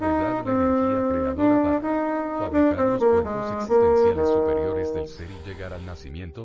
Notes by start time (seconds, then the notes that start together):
0.00 D#4
0.44 C4
1.36 D4
1.81 D#4
2.51 D4
2.77 C4
2.99 A#3
3.23 G#3
3.68 A#3
4.14 D#3